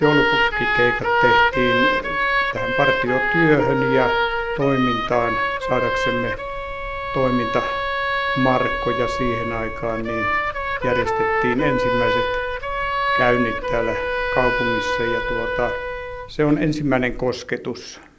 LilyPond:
\new Staff \with { instrumentName = "oboe" } { \time 4/4 \tempo 4 = 118 ais'4 gis'4 ais'4 c''4 | cis''4 c''4 gis'4 ais'4~ | ais'4 dis''4 cis''4 c''4~ | c''8 cis''2.~ cis''8~ |
cis''2.~ cis''8. d''16~ | d''8. cis''8 b'8 a'4 b'4~ b'16~ | b'8. cis''2 b'4~ b'16~ | b'1 | }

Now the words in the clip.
joulupukkikeikat tehtiin tähän partiotyöhön ja toimintaan saadaksemme toimintamarkkoja siihen aikaan, niin järjestettiin ensimmäiset käynnit täällä kaupungissa ja tuota, se on ensimmäinen kosketus.